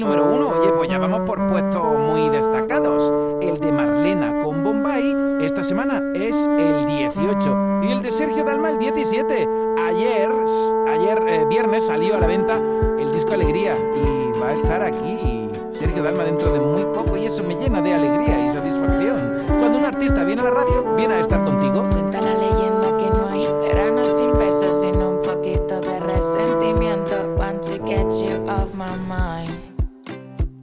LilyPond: \new Staff \with { instrumentName = "bassoon" } { \time 4/4 \tempo 4 = 67 d8 e8 fis8 g8 a4 d4 | d'4 cis'2 d'4 | g4 a2.~ | a1~ |
a4.~ a16 d2 d'16~ | d'8. cis'4 d'8 cis'8 b8 a8 g16~ | g8. a4~ a16 d2~ | d4 e2 a,4 | }